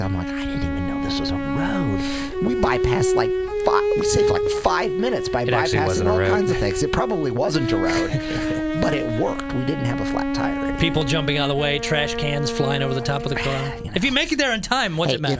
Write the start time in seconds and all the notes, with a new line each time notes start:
0.00 C#4
2.32 F#4
3.47 G#4
4.64 F#4
7.52 E4
8.09 D#4
9.25 C#4
11.56 A#3